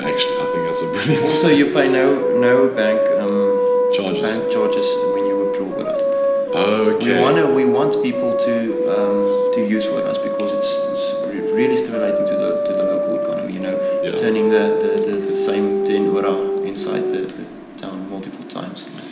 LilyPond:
\new Staff \with { instrumentName = "horn" } { \time 4/4 \tempo 4 = 111 b'2 ais'4 fis'4 | b'4 cis''4 b'4. gis'8 | b'2~ b'8 cis''16 dis''16 cis''4 | b'8 a'8 gis'2 cis''4 |
b'2 cis''2~ | cis''4 a'4 d''2~ | d''4 cis''4 a'2 | g'2. fis'4 | }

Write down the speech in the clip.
Actually, I think that's a brilliant Also, you pay no no bank um, charges. bank charges when you withdraw with us. Okay. We want we want people to um, to use with us because it's, it's re- really stimulating to the to the local economy. You know, Yeah. turning the, the, the, the same ten Ora inside the, the town multiple times.